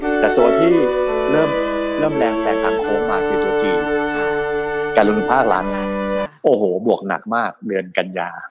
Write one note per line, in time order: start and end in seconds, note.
0.00 0.35 D4
0.00 1.40 F#4
0.00 0.70 A4
0.00 0.36 F#5
0.36 0.71 C#4
0.36 0.69 E5
0.69 1.06 B3
0.69 2.08 B4
0.69 2.08 D5
1.06 1.40 A3
1.40 2.10 G#3
1.40 2.79 E4
2.08 2.82 A3
2.08 5.57 A4
2.08 2.80 C#5
2.80 5.59 D3
2.80 6.26 D4
2.80 5.59 F#5
5.59 6.26 G3
5.59 6.26 B4
5.59 6.26 D5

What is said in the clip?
แต่ตัวที่เริ่ม เริ่มแรงแซงทางโค้งมาคือตัว G ค่ะการลงทุนภาครัฐรัฐค่ะโอ้โห บวกหนักมากเดือนกันยา